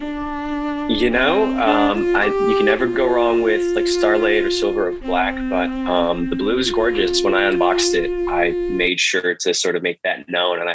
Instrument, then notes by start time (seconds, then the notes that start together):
viola
0.00 D4
1.11 C4
1.65 D4
1.94 F4
2.21 G4
2.78 F4
5.01 C4
6.65 F4